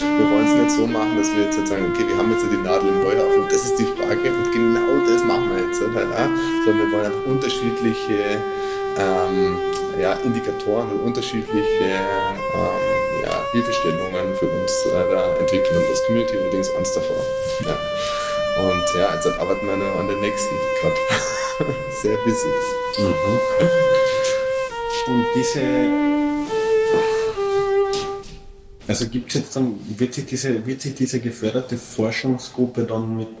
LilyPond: \new Staff \with { instrumentName = "violin" } { \time 4/4 \tempo 4 = 68 d'4 dis'4 f'4 g'4~ | g'8 f'2~ f'8 e'4 | g'1~ | g'4 a'8 ais'8 c''4 cis''4 |
c''1 | d''2 c''2~ | c''4 b'4 c''2 | ais'4 d'4 a'4 g'4 | }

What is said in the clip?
wir wollen es nicht so machen, dass wir jetzt sagen, okay, wir haben jetzt die Nadel im Heuhaufen, das ist die Frage und genau das machen wir jetzt halt auch, sondern wir wollen einfach unterschiedliche ähm, ja, Indikatoren oder unterschiedliche ähm, ja, Hilfestellungen für uns äh, da entwickeln und das Community Voting ist eins. Ja. Und ja, jetzt arbeiten wir an den nächsten gerade. Sehr busy. Mhm. Und diese also gibt es jetzt dann, wird sich, diese, wird sich diese geförderte Forschungsgruppe dann mit